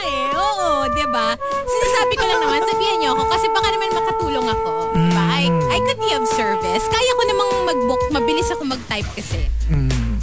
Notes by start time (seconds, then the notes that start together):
0.00 C#5
0.55 D5
1.37 C#5
1.63 B4
2.15 A4
5.42 B4
5.95 A4
7.05 B4
8.12 A#4